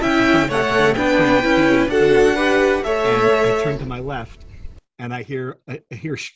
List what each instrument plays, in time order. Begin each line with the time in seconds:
0.00 cello C#4, viola E4, violin E5 G5
0.48 cello A3, viola A4, violin C#5 F#5
0.93 cello B3, viola D4, violin B4 G5
1.42 cello C#4, viola E4
1.87 cello D4, viola F#4, violin A4 F#5
2.35 viola G4, violin B4
2.83 cello A3, viola A4, violin C#5 E5